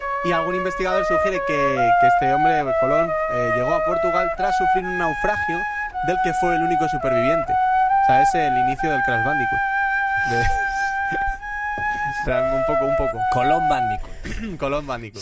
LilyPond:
\new Staff \with { instrumentName = "flute" } { \time 4/4 \tempo 4 = 137 cis''2 dis''4 cis''4 | f''4 fis''4 e''4 dis''4~ | dis''4 e''4 fis''4 gis''4~ | gis''4. fis''2~ fis''8 |
e''4 fis''4 g''4 fis''4 | g''1~ | g''2 gis''2 | e''2 fis''2 | }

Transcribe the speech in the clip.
Y algún investigador sugiere que, que este hombre, Colón, eh, llegó a Portugal tras sufrir un naufragio del que fue el único superviviente. O sea, es el inicio del Crash Bandicoot. De... Un poco, un poco. Colón Bandicoot. Colón Bandicoot.